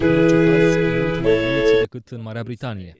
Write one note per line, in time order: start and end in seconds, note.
0.00 1.23 E3
0.00 1.85 E4
0.00 1.21 G#4
0.00 1.24 B4
1.23 1.85 A3
1.23 1.85 A4
1.23 1.85 C#5